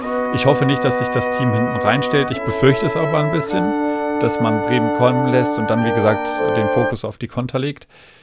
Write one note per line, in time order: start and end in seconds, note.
0.00 2.31 B3
0.00 2.34 F#4
0.00 2.31 B4
0.00 2.31 D#5
2.31 3.46 C#4
2.31 3.47 E4
2.31 5.78 A4
2.31 3.46 E5
3.46 5.77 D4
3.46 6.93 D4
3.46 5.76 F#5
5.76 6.35 A#3
5.76 6.36 A#4
5.76 6.92 G5
6.35 6.93 A3
6.35 6.93 C5